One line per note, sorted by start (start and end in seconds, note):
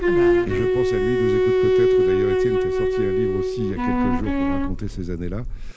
0.00 0.47 F4
0.48 3.75 F#4
3.75 4.22 B3
4.25 4.72 C#4